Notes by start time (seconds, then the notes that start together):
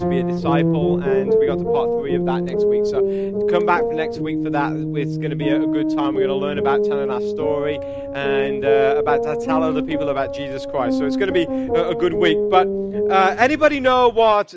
0.00 F3
0.44 E3
0.80 F3
1.04 G3
1.27 A3
1.47 F3
1.65 A#3
2.08 F3
2.51 G#3
2.93 G3
3.32 G#3
3.75 A#3
4.16 D#3
5.40 D#4
6.13 G3
6.55 G#3
7.40 C#4
8.22 G#3
8.64 A3
9.05 A#3
9.45 C4
9.90 C#4
10.83 C4
11.28 C#4
11.47 C4
11.68 A#3
12.11 G#3
12.51 G3
12.92 G#3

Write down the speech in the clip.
to be a disciple, and we got to part three of that next week. So come back for next week for that. It's going to be a, a good time. We're going to learn about telling our story and uh, about to tell other people about Jesus Christ. So it's going to be a, a good week. But uh, anybody know what